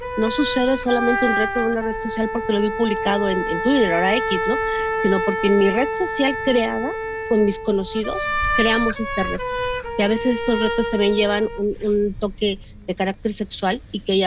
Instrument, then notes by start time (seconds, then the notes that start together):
oboe
0.00 B4
0.86 G4
1.80 A4
8.03 D5
8.94 C#5
9.38 B4
9.83 A#4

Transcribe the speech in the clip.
no sucede solamente un reto en una red social porque lo vi publicado en, Twitter, ahora X, ¿no? Sino porque en mi red social creada, con mis conocidos, creamos este reto. Que a veces estos retos también llevan un, toque de carácter sexual y que ya